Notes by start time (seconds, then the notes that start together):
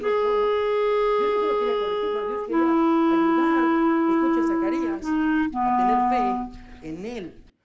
0.00 G#4
2.49 E4
4.99 D#4
5.50 B3